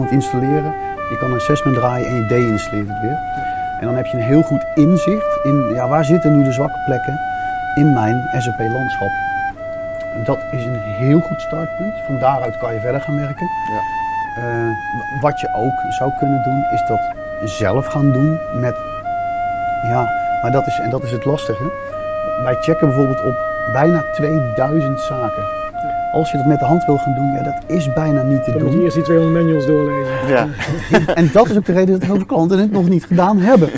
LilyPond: \new Staff \with { instrumentName = "flute" } { \time 4/4 \tempo 4 = 63 g'4 d''4 e''4 fis''4 | e''4 d''4 e''4 fis''4~ | fis''4 g''4 e''2~ | e''2 a''4 gis''4 |
fis''4 f''4 dis''2 | f''2 cis''4 dis''4~ | dis''2. f''4~ | f''4 dis''4 cis''4 c''4 | }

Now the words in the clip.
het installeren. Je kan een assessment draaien en je deinstalleert het weer. En dan heb je een heel goed inzicht in ja, waar zitten nu de zwakke plekken in mijn SAP-landschap. Dat is een heel goed startpunt. Van daaruit kan je verder gaan werken. Ja. Eh, wat je ook zou kunnen doen, is dat zelf gaan doen met. Ja, maar dat is, en dat is het lastige. Wij checken bijvoorbeeld op bijna 2000 zaken. Ja. Als je dat met de hand wil gaan doen, ja, dat is bijna niet te Dan moet je doen. eerst die 200 manuals doorlezen. Ja. En dat is ook de reden dat heel veel klanten het nog niet gedaan hebben.